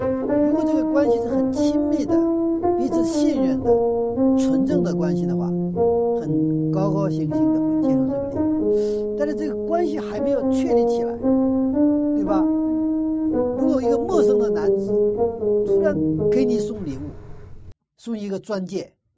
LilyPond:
\new Staff \with { instrumentName = "tuba" } { \time 4/4 \tempo 4 = 115 c'8 d'8 dis'4 ais8 c'8 d'4 | e'4 f'8 e'8 d'8 c'8 ais4 | c'4 f2 ais4 | dis2 dis'4 c'8 cis'8 |
dis'8 gis2. cis'8 | c'8 ais4 c'4 d'4 dis'8~ | dis'4. b8 c'8 ais8 gis4 | g8 gis8 ais8 gis8 g8 dis8 gis4 | }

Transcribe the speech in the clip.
如果这个关系是很亲密的、彼此信任的、纯正的关系的话，很高高兴兴的会接受这个礼物。但是这个关系还没有确立起来，对吧？嗯。如果一个陌生的男子突然给你送礼物，送一个钻戒，